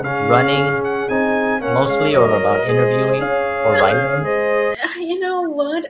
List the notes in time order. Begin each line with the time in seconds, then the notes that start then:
0.00 C#3 C#4 G#4 F5
0.54 C#4
0.84 F#5
1.08 C4 D#4 G#5
1.60 A#3 C#4 C#5 F#5
1.85 G#3 F5
2.11 F#3 A#4 D#5
2.64 G#3 G#4 C5
3.18 C#4 C#5 F5
4.21 G#3 C5 D#5